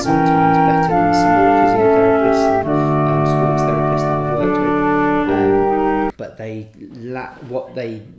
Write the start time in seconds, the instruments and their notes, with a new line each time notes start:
0.00 tuba E3, clarinet C#4, flute A#4 G5
0.88 tuba F3, clarinet D4, flute A4 F5
1.35 tuba G3
1.76 tuba A3, clarinet C#4, flute E5
2.19 flute G4
2.60 tuba D3, clarinet A3, flute F#4
2.66 flute D5
4.37 tuba F#3, clarinet D4, flute A4
5.26 tuba G3, flute G4 A#4
5.66 clarinet D#4